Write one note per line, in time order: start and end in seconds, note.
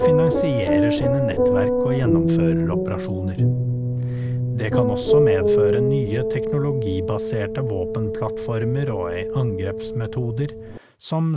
0.00 0.33 B3
0.33 0.66 C#4
0.66 0.99 D4
1.00 1.34 C#4
1.36 2.03 B3
2.04 2.70 E3
2.70 3.37 F#3
3.37 4.71 B2
4.71 5.05 B3
5.07 5.38 A3
5.38 6.06 G#3
6.06 10.77 A3